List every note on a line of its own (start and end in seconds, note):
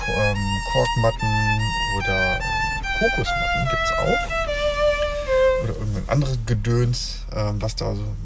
0.00 0.34 G#5
0.34 1.16 A#5
1.19 1.59 A5
1.59 2.00 A#5
2.00 2.40 G5
2.40 2.81 A5
2.83 3.24 G5
3.25 3.65 F5
3.65 4.05 E5
4.05 4.25 F5
4.29 4.46 E5
4.46 5.26 D5
5.26 5.67 C5